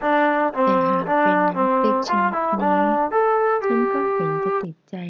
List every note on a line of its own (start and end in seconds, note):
0.01 0.53 D4
0.53 1.05 C4
1.06 1.54 D4
1.54 2.06 C4
2.08 2.32 F4
2.32 2.58 E4
2.60 3.11 D4
3.11 3.61 A4
3.61 4.64 G4